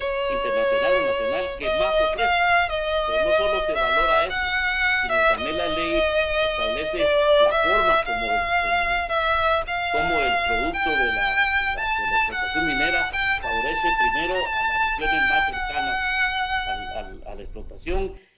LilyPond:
\new Staff \with { instrumentName = "violin" } { \time 4/4 \tempo 4 = 112 cis''2. dis''4 | f''4 dis''2 e''4 | fis''4. e''8 dis''2~ | dis''4 d''4 e''4 f''4~ |
f''4 e''4 f''2 | g''2 a''4 fis''4~ | fis''8 g''8 a''4.~ a''16 ais''16 a''4 | g''4 fis''2. | }